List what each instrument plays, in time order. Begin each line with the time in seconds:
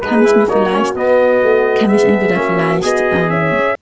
0.00 tuba G#3, horn G#4, trumpet B4
0.06 trombone D#4
0.24 trombone E4
0.47 tuba A#3, trombone D#4, horn F#4, trumpet C#5
0.70 trombone C#4
0.94 tuba B3, trombone B3, trumpet D#5
1.42 tuba A3
1.87 tuba G#3, horn G#4, trumpet E5
2.33 tuba A#3, trombone C#4, horn F#4
2.82 tuba B3, trombone G#4, trumpet D#5
3.29 tuba C#4, horn C#5, trumpet E5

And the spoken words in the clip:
kann ich mir vielleicht, kann ich entweder vielleicht ähm,